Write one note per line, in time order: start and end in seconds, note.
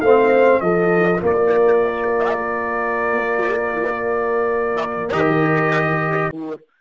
0.00 0.61 A3
0.00 0.63 C5
0.00 0.60 F5
0.07 0.64 C4
0.60 1.21 F3
0.60 5.11 F4
0.60 1.22 A4
0.60 1.20 D#5
1.22 5.11 A#3
1.22 6.31 A#4
1.22 5.11 D5
5.11 6.31 D#3
5.11 6.31 G4
5.11 6.31 D#5